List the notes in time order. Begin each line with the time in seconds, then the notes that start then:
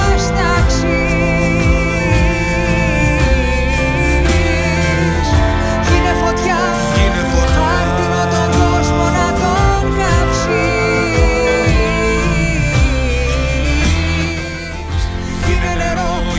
0.00 G3 G4 B4 F5
0.65 C4 C5 E5
1.97 F3 F4 A5
3.93 F4
4.23 G5
4.59 A5
4.92 E4
5.21 D4 E4 E5
5.57 C#4
5.86 D4 F4 A4
6.21 C4
6.53 A#3 D5 G5
7.18 C4 E4 C5
7.53 A#4
7.83 C#4 A4 A5
8.47 D4 F5
9.12 B3 G4
9.79 C4 E5
10.45 A3 A4 F5
11.08 G#3 B3 B4 E5
11.43 D5
11.73 A3 E4 A4 C5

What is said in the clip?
στάξεις. Είναι φωτιά Είναι φωτιά. Χάρτινο τον κόσμο να τον κάψει Είναι νερό,